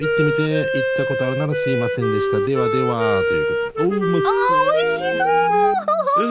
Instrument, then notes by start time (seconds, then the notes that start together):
clarinet
0.01 A#4
0.50 C5
1.50 B4
1.99 G4
2.52 A4
2.96 A#4
3.74 A4
3.89 G#4
3.99 G4
4.50 C5
4.74 A#4
5.00 C5
5.24 A#4
5.49 G#4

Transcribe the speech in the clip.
行ってみて。行ったことあるならすいませんでした。ではでは。ということで。おうまそう。あ美味しそう。